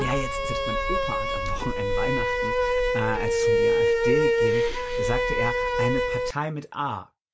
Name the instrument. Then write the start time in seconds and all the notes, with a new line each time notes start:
viola
0.00 C#5
1.58 B4
3.14 A#4
4.73 B4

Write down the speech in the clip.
ja, jetzt, selbst mein Opa hat am Wochenende Weihnachten, äh, als es um die AfD ging, sagte er, eine Partei mit A.